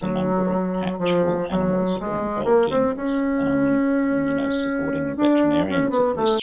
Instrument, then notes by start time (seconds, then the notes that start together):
bassoon
0.02 F#3
0.99 F3
1.50 F#3
2.00 G#3
2.44 A#3
2.70 C4
2.96 C#4
5.16 D4
5.69 C#4
5.89 B3
6.15 A3